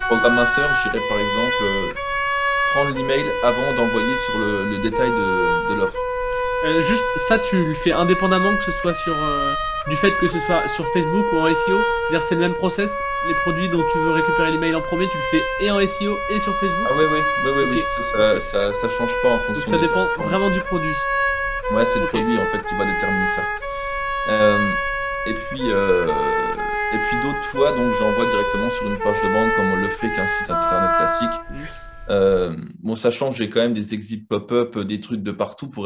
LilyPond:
\new Staff \with { instrumentName = "oboe" } { \time 4/4 \tempo 4 = 61 fis'4 b'4 cis''4 b'4~ | b'4 ais'4 b'2 | cis''4 dis''4 cis''8 gis'8 ais'4~ | ais'4 cis''4 ais'4 c''4 |
cis''2. b'4 | ais'8 c''8 cis''4 b'8 a'8 gis'4 | cis''2 b'8 a'8 gis'4 | b'4. a'4 gis'8 e'4 | }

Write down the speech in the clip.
Programme minceur, je dirais par exemple euh, prendre l'email avant d'envoyer sur le, détail de, l'offre. Euh, juste ça, tu le fais indépendamment que ce soit sur du fait que ce soit sur Facebook ou en SEO. Je veux dire, c'est le même process. Les produits dont tu veux récupérer l'email en premier, tu le fais et en SEO et sur Facebook? Ah oui, oui, oui, oui, Ça, ne change pas en fonction. Donc ça dépend vraiment du produit. Ouais, c'est le produit en fait qui va déterminer ça. Euh, et puis, euh, et puis d'autres fois, donc j'envoie directement sur une page de vente comme on le fait qu'un site internet classique. Mmh. Euh, bon, sachant que j'ai quand même des exits pop-up, des trucs de partout pour